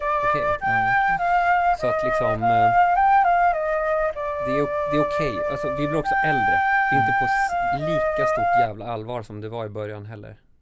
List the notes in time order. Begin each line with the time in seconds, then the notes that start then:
0.00 D5
0.60 G5
1.18 F5
1.78 D#5
2.40 F5
2.95 G5
3.24 F5
3.53 D#5
4.14 D5
6.03 G5
7.49 F5
7.79 D#5
8.37 F5